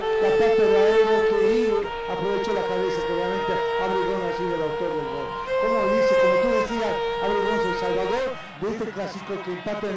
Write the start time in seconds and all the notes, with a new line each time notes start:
0.00 A4
1.83 A#4
5.46 C5
6.68 A#4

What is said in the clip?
la parte de aero que y aprovechó la cabeza, que realmente Abregón ha sido el autor del gol. Como dice, como tú decías, Abregón es el salvador de este clásico que empata en